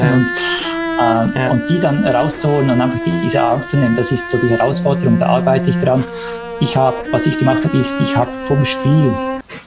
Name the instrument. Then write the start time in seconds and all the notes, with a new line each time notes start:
cello
0.00 F4
0.62 E4
1.16 D4
2.36 E4
3.55 F4
4.70 F3
5.88 A#3
7.05 D#4
7.64 C#4
8.24 C4